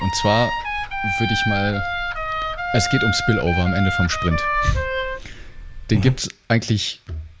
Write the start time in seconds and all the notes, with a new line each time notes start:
0.00 A#5
0.64 G#5
0.90 G5
1.72 F5
2.14 D#5
2.56 F5
3.46 G5
3.65 F5
4.10 D#5
4.30 D5
4.74 C5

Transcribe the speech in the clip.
Und zwar würde ich mal, es geht um Spillover am Ende vom Sprint. Den mhm. gibt es eigentlich